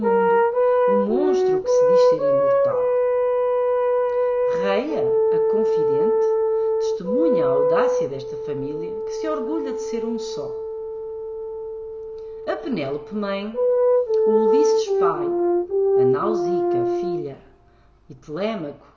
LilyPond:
\new Staff \with { instrumentName = "horn" } { \time 4/4 \tempo 4 = 111 ais'4 b'4 fis'4 b'4 | cis''4 b'2.~ | b'4 a'2.~ | a'4 b'2 a'4~ |
a'1~ | a'1~ | a'4 b'4 a'4. g'8 | f'4 g'4 f'2 | }